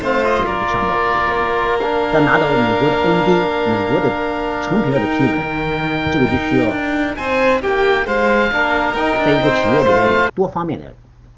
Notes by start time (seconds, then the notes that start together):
0.00 A3 C4 C5 F5
0.23 F4 D#5
0.43 A#3 A#4 D5
1.79 D4 F5
4.92 D#4 G5
5.37 D#3
6.28 D#4
6.69 D4
7.16 C4 C5 G#5
7.61 A#3 G4 G5
8.06 G#3 C5 F5
8.51 A#3 D4 A#4
8.94 D#4 G5
9.17 D4
9.41 C4 C5
9.62 A#3
9.84 A3 F4 F5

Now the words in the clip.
做了就上报给个 DMF，但拿到美国的 ND 美国的 成品药的批文。这个就需要在一个企业里面有多方面的